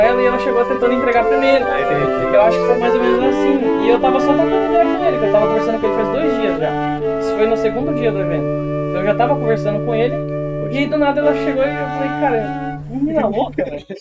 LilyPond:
<<
  \new Staff \with { instrumentName = "flute" } { \time 4/4 \tempo 4 = 150 d''2 e''4 f''4 | g''8 f''8 e''4 d''4 c''4 | b'4 a'4 d''4 e''4~ | e''8 d''2 e''4.~ |
e''8 fis''4 e''2 d''8~ | d''1~ | d''1 | e''4 fis''2. | }
  \new Staff \with { instrumentName = "saxophone" } { \time 4/4 b'2 c''2 | d''4. c''4 b'8 a'4 | g'4 e'4 fis'4 a'4 | e'8 fis'8 g'8 a'4 b'4 a'8~ |
a'1~ | a'1~ | a'1~ | a'1 | }
  \new Staff \with { instrumentName = "viola" } { \time 4/4 g'2. a'4 | g'2 a'4. fis'8 | d'4 cis'4 d'2 | cis'8 d'2. cis'8~ |
cis'8 d'4 cis'2 fis'8~ | fis'1~ | fis'1 | cis'4 d'2 cis'4 | }
  \new Staff \with { instrumentName = "tuba" } { \time 4/4 g2 c'8 b8 a4 | b4 c'4 f4 fis4 | g4 a8 g8 fis8 d8 a4~ | a8 d4 fis4 g4 a8~ |
a8 d4 a2 d8~ | d1~ | d2. d'4 | a4 d2. | }
>>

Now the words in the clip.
ela e ela chegou tentando entregar primeiro. Ah, entendi. E eu acho que foi mais ou menos assim. E eu tava só trocando ideia com ele, que eu tava conversando com ele faz dois dias já. Isso foi no segundo dia do evento. Então eu já tava conversando com ele, Pode e aí do nada ela chegou e eu falei, cara, menina louca, velho.